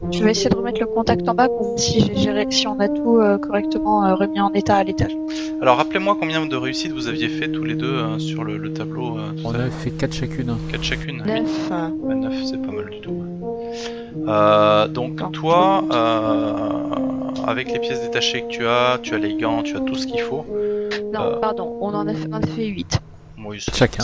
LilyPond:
\new Staff \with { instrumentName = "tuba" } { \time 4/4 \tempo 4 = 85 f8 g8 a8 f8 ais4 c'4 | d'4 dis'2.~ | dis'2 dis2~ | dis1 |
dis'4 c'4 gis8 f8 ais4 | dis2 dis'4 d'4 | c'4 ais2 dis'8 d'8 | c'8 ais8 gis4 ais4 dis4 | }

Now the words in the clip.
Tu vas essayer de remettre le contact en bas pour voir si j'ai géré, si on a tout euh, correctement euh, remis en état à l'étage. alors rappelez-moi combien de réussites vous aviez fait tous les deux sur le, le tableau. euh, tout On a fait 4 chacune. 4 chacune. 9. 9, c'est pas mal du tout. ouais. Euh, donc Non, toi, je euh, avec les pièces détachées que tu as, tu as les gants, tu as tout ce qu'il faut. Non, Euh. pardon, on en a fait, on en a fait 8. Oui, ça, Chacun.